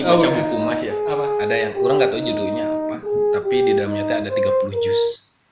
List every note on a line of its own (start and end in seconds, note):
0.01 0.87 D#4
0.87 1.73 G#4
1.75 2.13 G4
2.13 2.99 D#4
3.03 3.42 G#4
3.42 3.84 G4
3.84 4.27 D#4
4.28 4.71 C5
4.72 5.15 A#4